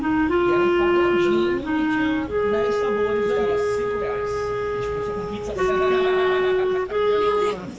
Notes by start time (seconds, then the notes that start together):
0.00 D#4
0.29 F4
1.62 D#4
2.26 G#4
5.55 F#4
6.89 G#4